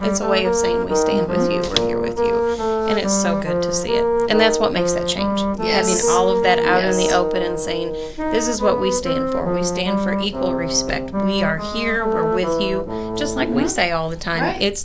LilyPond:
\new Staff \with { instrumentName = "bassoon" } { \time 4/4 \tempo 4 = 140 g8 a8 ais4 dis4 f4 | ais,4 ais4 a4 g4 | f4 ais4 dis4 f4 | g4 a4 ais2 |
dis2. dis'4 | b4 c'4 f4 g4 | c2 g4 gis4 | a4 e4 a,2 | }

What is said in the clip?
it's a way of saying we stand with mm-hmm. you, we're here with you, and it's so good to see it. And that's what makes that change. Having all of that out in the open and saying this is what we stand for. We stand for equal respect. We are here. We're with you. Just like we say all the time. Mm-hmm. Right. It's